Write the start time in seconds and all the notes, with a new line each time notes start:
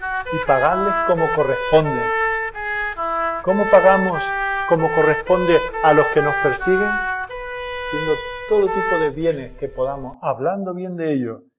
0.00 F#4
0.25 B4
0.45 G#4
0.69 E4
1.16 A4
1.38 B4
1.83 A4
2.54 G#4
2.96 E4
3.48 A4
4.12 G4
4.77 A4
5.25 B4
5.72 A4
6.16 G4
6.59 F#4
7.29 B4
8.66 A4